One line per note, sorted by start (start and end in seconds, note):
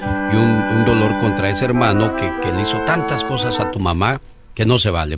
0.00 1.71 G3
0.00 1.72 D4
0.00 1.71 B4
0.00 1.71 G5
1.72 2.33 C4
1.72 3.33 E4
1.72 1.93 G4
1.72 1.92 E5
1.92 2.13 F#4
1.92 2.10 D#5
2.10 2.52 G4
2.10 2.31 E5
2.34 2.53 B3
2.34 3.77 F#5
2.52 3.34 A3
2.52 2.92 C5
2.92 3.32 C#5
3.32 3.74 B3
3.32 3.74 D#4
3.32 3.52 B4
3.52 3.73 A4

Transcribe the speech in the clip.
y un, un dolor contra ese hermano que, que le hizo tantas cosas a tu mamá que no se vale.